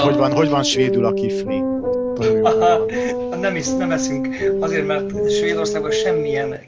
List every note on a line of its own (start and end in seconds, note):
0.00 0.73 D4
0.73 1.46 G3
1.46 1.82 C4
1.83 2.20 B3
2.20 2.92 A3
2.92 3.65 B3
3.66 4.39 C4
4.39 5.12 G3
5.13 5.86 G#3
5.86 6.56 A3